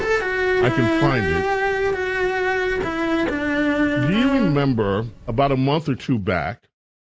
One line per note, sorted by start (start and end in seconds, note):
0.00 0.21 A4
0.21 0.64 F#4
0.67 1.09 E4
1.09 1.93 G4
1.93 2.80 F#4
2.83 3.27 E4
3.29 4.12 D4
4.12 4.56 C#4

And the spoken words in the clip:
I can find it. Do you remember about a month or two back,